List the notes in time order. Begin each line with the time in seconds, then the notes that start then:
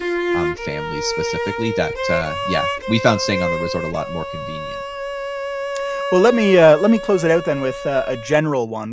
0.00 F4
0.56 A#4
1.95 C5
2.24 C#5
2.81 C5
3.94 C#5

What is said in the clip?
um, families specifically that uh, yeah we found staying on the resort a lot more convenient Well, let me uh, let me close it out then with uh, a general one,